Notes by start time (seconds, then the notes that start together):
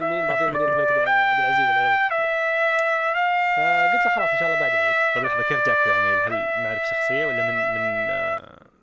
0.00 E5
0.53 D5
1.06 G5
2.10 E5
3.14 F5
4.18 E5
5.23 D5
6.30 E5